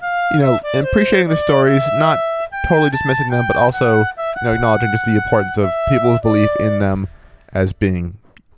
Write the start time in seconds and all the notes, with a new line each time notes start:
0.00 F5
0.40 E5
0.62 D5
0.82 C5
1.26 D5
1.65 E5
2.51 G5
2.92 A5
3.29 G5
3.71 F#5
4.16 E5
4.34 F#5
5.61 E5
6.22 D5